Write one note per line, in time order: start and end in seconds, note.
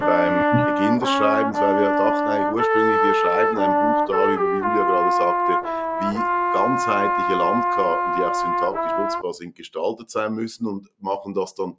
0.00 1.01 D4
1.03 1.53 C#4
1.53 2.56 D4
2.58 3.57 A4
3.57 4.08 D4
4.12 4.37 A4
4.37 4.62 G4
4.62 5.63 F4
5.63 6.14 E4
6.15 8.71 F4
8.74 9.22 E4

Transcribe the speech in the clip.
beim mhm. Beginn des Schreibens, weil wir dachten eigentlich ursprünglich, wir schreiben ein Buch darüber, wie Julia gerade sagte, wie ganzheitliche Landkarten, die auch syntaktisch nutzbar sind, gestaltet sein müssen und machen das dann